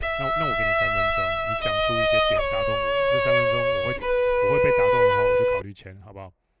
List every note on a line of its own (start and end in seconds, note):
0.02 1.61 E5
1.61 2.38 D#5
2.38 3.98 C#5
4.01 5.61 B4